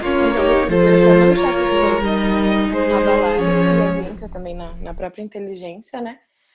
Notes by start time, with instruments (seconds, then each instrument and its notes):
0.00 cello A#3, viola C#4, violin F4 C#5
0.35 viola D#4, violin G4
0.68 cello F3, viola F4, violin A4 C5
1.34 cello A#3, violin A#4 C#5
1.70 cello G#3
2.01 cello G3, viola D#4, violin D#5
2.68 cello G#3, violin G#4 C5
3.37 cello F3, viola C#4, violin C#5